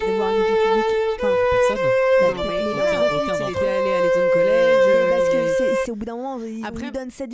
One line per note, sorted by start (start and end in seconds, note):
0.00 1.18 A4
1.18 1.75 B4
1.75 2.34 C5
2.37 3.53 D5
3.53 5.86 C5